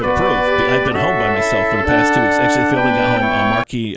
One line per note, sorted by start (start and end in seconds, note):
0.00 0.93 B3
0.00 0.46 F#4
0.00 0.91 B4
0.00 0.93 D5
0.46 0.91 G4
0.93 1.84 C#4
0.93 1.37 F#4
0.93 2.74 A4
0.93 1.84 E5
1.37 1.82 E4
1.83 3.20 D4
1.83 2.75 D4
1.83 2.76 F#5
2.74 3.64 B3
2.74 3.20 B4
2.74 3.64 G5
3.20 3.64 E4
3.20 3.64 C#5